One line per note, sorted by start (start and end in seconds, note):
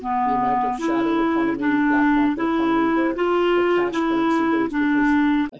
0.00 0.78 B3
0.78 1.56 E4
1.59 2.36 D4
2.36 3.14 E4
3.15 3.91 F4
3.91 4.69 E4
4.70 5.48 D4